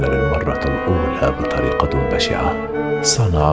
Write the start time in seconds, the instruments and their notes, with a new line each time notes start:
0.00 tuba A#3, trombone F#4, horn C#5, trumpet F#5
0.47 tuba B3, horn B4, trumpet D#5
0.91 tuba F#3, trumpet C#5
1.17 horn A#4
1.34 tuba B3, horn B4
1.40 trumpet D#5
1.58 tuba A3
1.81 tuba G#3, trombone B3, trumpet E5
2.24 tuba A3, trombone C#4, horn A4
2.69 tuba D3, trombone D4, trumpet F#5
2.93 trombone C#4